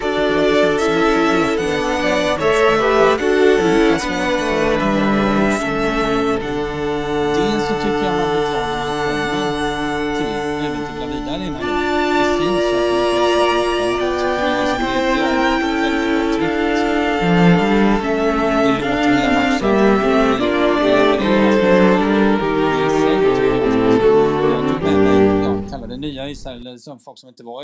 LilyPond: <<
  \new Staff \with { instrumentName = "violin" } { \time 4/4 \tempo 4 = 75 d''4 e''4 fis''4 e''4 | fis''2 e''2 | fis''1~ | fis''2~ fis''8 a''4 ais''8~ |
ais''4. g''2~ g''8~ | g''8 f''2 e''4 f''8~ | f''8 e''4 d''4 c''4 ais'8~ | ais'4 a'2 g'4 | }
  \new Staff \with { instrumentName = "violin" } { \time 4/4 a'2~ a'8 d''8 cis''8 b'8 | a'4 b'2 a'4~ | a'1~ | a'2~ a'8 d''4.~ |
d''2~ d''8 c''8 ais'8 a'8~ | a'1~ | a'8 g'4 f'8 g'8 a'4. | g'2 fis'4 d'4 | }
  \new Staff \with { instrumentName = "viola" } { \time 4/4 fis'4 e'4 d'4 a'8 g'8 | fis'8 e'8 d'2 cis'4 | d'1~ | d'2~ d'8 f'4.~ |
f'2 d'8 e'4.~ | e'4. d'4 cis'4 d'8 | c'8 ais8 c'8 d'4 dis'8 d'4 | dis'4. c'8 a8 ais16 c'16 ais4 | }
  \new Staff \with { instrumentName = "cello" } { \time 4/4 d'4 cis'4 b4 a4 | d'8 cis'8 b8 a8 g4 a4 | d1~ | d2~ d8 d'4 ais8~ |
ais4. b4 c'4 cis'8~ | cis'8 d'4 f8 g8 a4 d'8~ | d'8 g8 a8 ais8 a8 g8 fis8 g8 | dis4 c8 a,8 d4 g,4 | }
>>